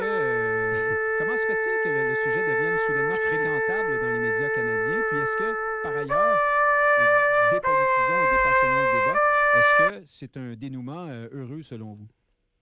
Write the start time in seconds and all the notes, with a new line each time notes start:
0.00 A4
6.09 D5
7.63 C5
9.14 D5